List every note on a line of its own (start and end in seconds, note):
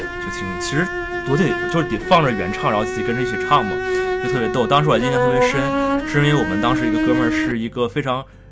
0.00 2.00 F4
2.00 5.00 F#4
5.00 5.50 B3
5.50 6.00 C#4
6.00 7.50 D#4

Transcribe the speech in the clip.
就听，其实我得就是得放着原唱，然后自己跟着一起唱嘛，就特别逗。当时我印象特别深，是因为我们当时一个哥们儿是一个非常。